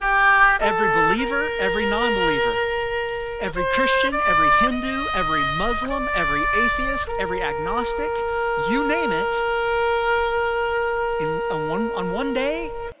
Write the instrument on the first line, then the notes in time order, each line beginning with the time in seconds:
oboe
0.00 G4
0.60 A4
1.17 A#4
3.55 C5
4.11 D5
4.70 D#5
5.88 D5
7.06 A#4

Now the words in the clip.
Every believer, every non believer, every Christian, every Hindu, every Muslim, every atheist, every agnostic, you name it. In, on, one, on one day,